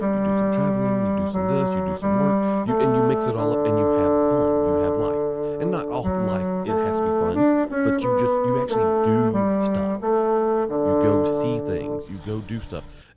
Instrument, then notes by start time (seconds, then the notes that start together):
bassoon
0.00 G3
1.32 F#3
2.00 G3
2.66 A3
3.35 D3
6.02 F#3
6.66 A3
7.33 D4
7.70 C#4
8.00 B3
8.68 A3
9.32 G3
10.00 A3
10.68 D3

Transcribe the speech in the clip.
You do some traveling. You do some this. You do some work. You and you mix it all up, and you have fun. You have life, and not all life. It has to be fun, but you just you actually do stuff you go see things. You go do stuff.